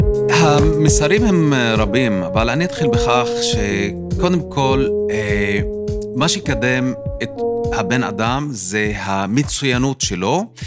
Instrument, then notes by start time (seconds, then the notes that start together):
tuba
0.00 G#3
1.85 C#4
2.76 A#3
3.69 F3
4.16 F#3
4.59 G#3
6.44 C#4
7.36 A#3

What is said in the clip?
המסרים הם אה, רבים, אבל אני אתחיל בכך שקודם כל, אה, מה שיקדם את הבן אדם זה המצוינות שלו.